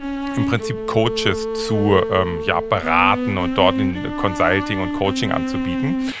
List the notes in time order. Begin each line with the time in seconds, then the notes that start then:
0.00 C#4
0.59 A3
2.81 B3
3.36 C4
3.94 D4
5.03 C4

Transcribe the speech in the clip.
im Prinzip Coaches zu ähm, ja, beraten und dort in Consulting und Coaching anzubieten.